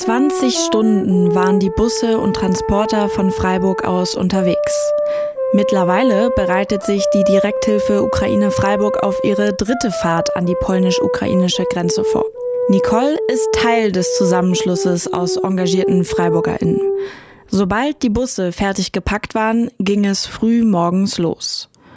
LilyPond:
\new Staff \with { instrumentName = "horn" } { \time 4/4 \tempo 4 = 112 fis'4 e'8 fis'8 gis'4 a'4~ | a'1 | d''2 c''2~ | c''8 d''16 e''16 d''4 c''2~ |
c''2 f''8 e''8 d''8 c''8 | b'4 c''8 b'8 a'4 b'4~ | b'8 a'4. b'4 a'8 g'8 | fis'4 g'4 a'4 g'4 | }